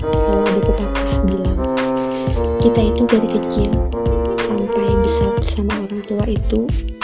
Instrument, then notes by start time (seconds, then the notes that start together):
bassoon
0.01 D#3
0.79 C#3
1.55 C3
2.33 A#2
3.12 F2
3.90 A#2
4.66 A#3